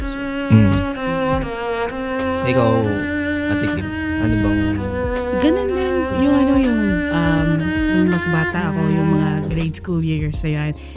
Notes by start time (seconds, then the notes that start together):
0.00 C#4
0.95 C4
1.42 A#3
1.90 C4
2.84 D4
3.80 D#4
4.76 B3
5.69 C4
6.64 D4
7.59 D#4
8.06 F4
8.55 G3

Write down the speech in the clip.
So, Mm. Mm-mm. ikaw, Ate Kim, ano bang... Ganun din. Yung ano, yung, um, nung mas bata ako, yung mga grade school years na yan,